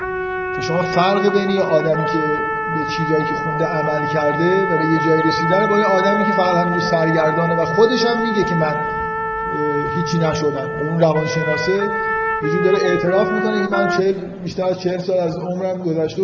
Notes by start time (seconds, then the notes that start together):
0.00 F#4
1.93 A4
11.14 B4
11.79 A4
12.42 G#4
13.06 F#4
13.72 F4